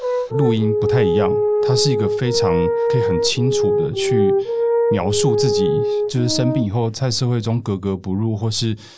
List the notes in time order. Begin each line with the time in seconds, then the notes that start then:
0.00 B4
0.30 A4
0.57 G#4
2.22 A#4
3.35 G#4
3.92 G4
4.45 A#4
5.00 G#4
6.14 D#4